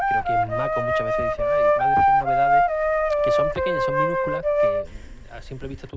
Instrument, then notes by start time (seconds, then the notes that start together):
flute
0.00 G5
0.24 F5
0.48 D#5
1.37 D5
1.78 G5
2.24 F5
2.68 D#5
3.09 D5
3.56 C5
4.42 D5